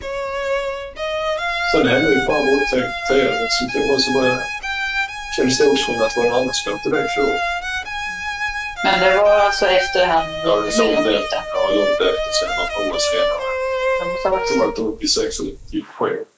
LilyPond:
\new Staff \with { instrumentName = "violin" } { \time 4/4 \tempo 4 = 130 cis''2 dis''4 f''4 | fis''4 gis''4 f''2 | gis''2 g''4 gis''4~ | gis''2. f''4~ |
f''8 fis''8 gis''2 f''4 | g''2 dis''2~ | dis''4 d''4 dis''4 f''8 dis''8 | d''4 c''2 ais'4 | }